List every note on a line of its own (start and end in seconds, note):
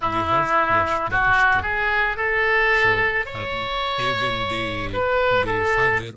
0.01 1.10 E4
1.10 1.62 F#4
1.62 2.17 G#4
2.17 3.25 A4
3.25 4.89 C#5
4.93 5.45 B4
5.45 6.00 A4